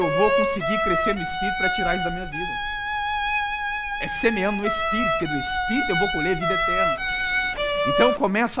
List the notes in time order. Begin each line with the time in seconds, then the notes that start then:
0.00 C#5
0.60 E5
1.15 F#5
2.31 G#5
4.63 E5
5.25 F#5
6.40 E5
6.97 F#5
7.56 D5